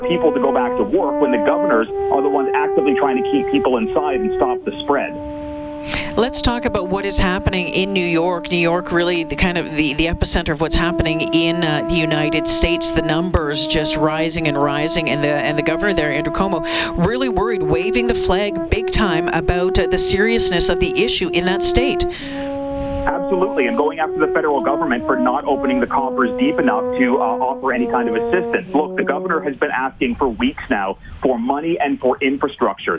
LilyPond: \new Staff \with { instrumentName = "horn" } { \time 4/4 \tempo 4 = 65 b4 d'4 g'2 | fis'4 d'2.~ | d'2.~ d'8 e'8~ | e'2~ e'8 dis'4 e'8~ |
e'2~ e'8 fis'4. | e'16 fis'16 f'8 fis'2 f'4 | cis'2 fis'8 e'8 dis'8 cis'8 | b2 ais4 fis4 | }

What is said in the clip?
people to go back to work when the governors are the ones actively trying to keep people inside and stop the spread. Let's talk about what is happening in New York. New York, really, the kind of the, the epicenter of what's happening in uh, the United States. The numbers just rising and rising, and the and the governor there, Andrew Cuomo, really worried, waving the flag big time about uh, the seriousness of the issue in that state. Absolutely, and going after the federal government for not opening the coffers deep enough to uh, offer any kind of assistance. Look, the governor has been asking for weeks now for money and for infrastructure.